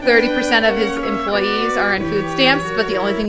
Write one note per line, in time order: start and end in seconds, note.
0.00 0.64 B3
0.00 0.65 D4
0.00 0.64 B4
0.00 0.66 G5
0.64 1.29 A#3
0.64 1.31 C#4
0.64 1.29 C#5
0.64 0.99 F#5
1.01 1.31 E5
1.31 1.97 B3
1.31 1.96 F#4
1.31 2.63 B4
1.31 1.96 D5
1.97 2.61 E3
1.97 2.62 G4
1.97 3.26 C#5
2.61 3.26 F#3
2.61 2.91 F#4
2.61 3.26 A#4
2.91 3.24 E4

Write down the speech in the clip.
30% of his employees are on food stamps but the only thing